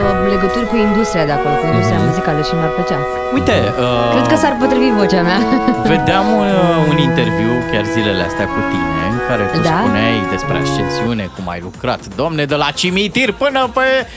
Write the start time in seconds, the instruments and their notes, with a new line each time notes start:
0.00 double bass B3, saxophone F#4, viola B4, flute D#5
0.65 double bass G#3, saxophone G#4, flute E5
1.28 double bass A#3, saxophone F#4, viola C#5, flute F#5
1.61 flute E5
1.95 double bass B3, viola B4, flute D#5
3.89 double bass C4, viola D#5, flute G#5
4.07 saxophone D#4
4.56 double bass C#4, saxophone E4, viola G#4
4.89 double bass B3
5.21 double bass A3, viola C#5, flute F#5
5.84 double bass B3, saxophone D#4, viola B4
6.51 double bass E3, saxophone E4, flute G#5
7.83 double bass E4
8.18 double bass D#4
8.47 double bass C#4, viola C#5
9.10 double bass B3, saxophone F#4, viola D#5
9.79 double bass C#4, viola C#5
10.43 double bass C#3, saxophone F4
10.76 viola B4